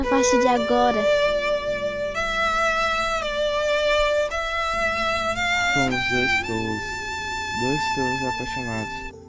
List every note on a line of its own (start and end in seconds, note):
0.03 0.55 B4
0.55 2.14 D5
2.14 3.21 E5
3.21 4.29 D5
4.31 5.35 E5
5.35 5.89 F5
5.91 6.43 G5
6.43 9.11 A5